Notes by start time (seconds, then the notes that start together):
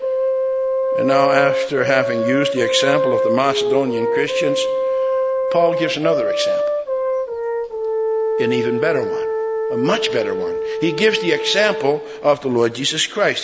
0.00 C5
1.73 C#5
2.55 C5
3.44 G#4
3.85 A#4
4.27 C5
6.02 D5
6.86 C5
7.27 A#4
7.70 A4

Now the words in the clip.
And now, after having used the example of the Macedonian Christians, Paul gives another example. An even better one. A much better one. He gives the example of the Lord Jesus Christ.